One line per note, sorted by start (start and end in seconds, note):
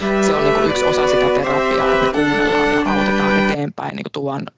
0.00 0.34 G3
0.00 0.71 G4
0.00 1.41 B4
0.00 0.68 E5
0.34 0.70 A3
0.68 1.43 B3
0.68 1.42 F#4
0.68 1.39 D5
1.41 2.14 C4
1.41 2.12 G4
1.41 1.77 C5
1.41 2.13 E5
1.78 2.13 B4
2.12 3.55 D4
2.12 2.85 D4
2.12 2.84 A4
2.12 2.84 F#5
2.85 3.55 G3
2.85 3.55 B4
2.85 3.55 G5